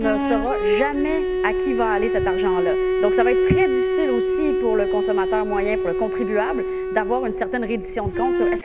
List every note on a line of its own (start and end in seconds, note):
0.01 0.45 C#4
0.45 0.92 G#4
0.94 8.13 F#4
8.13 8.59 F4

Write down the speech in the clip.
ne saura jamais à qui va aller cet argent-là. Donc, ça va être très difficile aussi pour le consommateur moyen, pour le contribuable, d'avoir une certaine reddition de compte sur est-ce